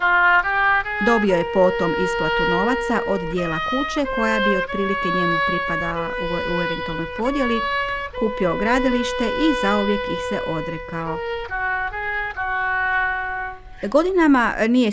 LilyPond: \new Staff \with { instrumentName = "oboe" } { \time 4/4 \tempo 4 = 141 f'4 g'4 gis'4 ais'4~ | ais'1 | dis''4. c''4. cis''4~ | cis''2 b'2~ |
b'4 cis''2 b'4~ | b'1~ | b'2 ais'4 fis'4 | gis'4 fis'2. | }